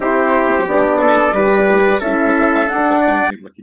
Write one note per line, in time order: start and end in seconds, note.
0.00 0.65 C4
0.00 0.65 E4
0.00 1.00 G4
0.00 0.67 C5
0.67 1.32 B3
0.67 1.33 D4
0.67 2.01 D5
1.00 1.34 A4
1.32 1.99 G3
1.32 2.00 G4
1.32 2.00 B4
2.00 2.67 C#4
2.00 2.66 E4
2.00 3.00 A4
2.00 2.68 E5
2.66 3.30 D4
2.66 3.30 F#5
3.00 3.30 D5